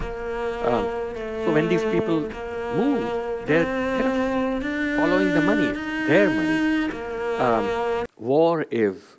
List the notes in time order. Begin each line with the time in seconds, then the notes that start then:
0.00 A#3
1.15 A3
2.32 A#3
3.47 C4
4.61 D4
5.74 D#4
6.91 A#3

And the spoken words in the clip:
Um, so when these people move, they're kind of following the money, their money. Um, war is